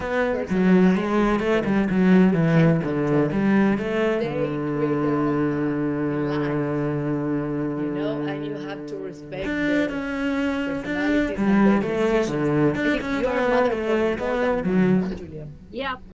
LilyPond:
\new Staff \with { instrumentName = "cello" } { \time 4/4 \tempo 4 = 127 b4 fis4 gis4 a8 g8 | fis4 e4 d4 g4 | a4 d2.~ | d1~ |
d1 | d'4 cis'2 d'4 | g4 a4 d4 d'8 cis'8 | b4 a4 b4 fis4 | }